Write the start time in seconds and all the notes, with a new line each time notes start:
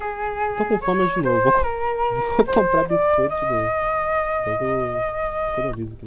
0.00 G#4
0.81 C#5
1.24 C5
1.63 A#4
2.46 C5
2.88 D5
3.29 D#5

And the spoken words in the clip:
tô com fome hoje de novo, vou, vou comprar biscoito de novo. Então eu economizo aqui.